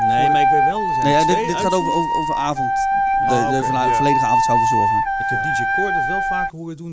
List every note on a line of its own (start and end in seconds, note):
0.00 0.72 G5
0.73 1.40 A5
1.40 2.49 A#5
2.55 3.60 G5
3.60 5.04 A5
5.04 6.49 G5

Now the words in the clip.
Nee, Voor- maar ik weet wel. Er zijn Nou ja, twee dit, dit gaat over, over, over avond, Ja, de, de ja. volledige avond zou verzorgen. Ik heb DJ Cor dat wel vaker horen doen.